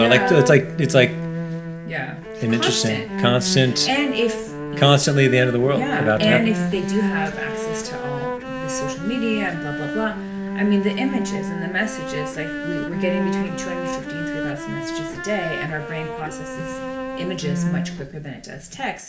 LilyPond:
\new Staff \with { instrumentName = "cello" } { \time 4/4 \tempo 4 = 107 b4 e2. | a4. g8 fis8 d8 a4 | d4 d'4 d4 e8 f8 | g4 a4 b4 c'4 |
cis'4 d'4 g2~ | g4 c'4 d'4 g4 | c'4 d'4 e'4 f'4 | ais4 c'2 f4 | }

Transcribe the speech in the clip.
Or like it's like it's like Yeah. an interesting, constant, And if constantly the end of the world yeah, about and happen. if they do have access to all the social media and blah blah blah, I mean the images and the messages like we we're getting between 250 and 3,000 messages a day, and our brain processes images much quicker than it does text.